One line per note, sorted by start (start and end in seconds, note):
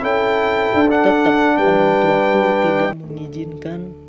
0.00 0.70 C#4
0.00 0.85 E4
0.00 1.55 A4
0.00 0.89 G5
0.73 1.57 D4
0.89 2.93 D4
0.89 1.57 F#5
1.57 2.93 G3
1.57 2.93 B4
1.57 2.93 G5